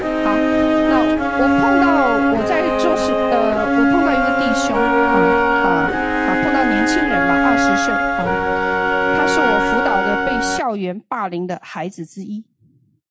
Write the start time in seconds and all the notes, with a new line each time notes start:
0.00 C4 D#4 G#4 D#5
1.16 C#4 F5
2.36 G#3 C4 D#5
3.54 C#4 F5
4.13 C4
4.71 A#3 A#4 F#5
5.89 C4 D#4 G#4
7.07 C#4 F5
8.25 F#3 A#4 F#5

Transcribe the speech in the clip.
好。那我碰到我在做事，呃，我碰到一个弟兄啊、哦，好碰到年轻人吧，二十岁啊、哦，他是我辅导的被校园霸凌的孩子之一。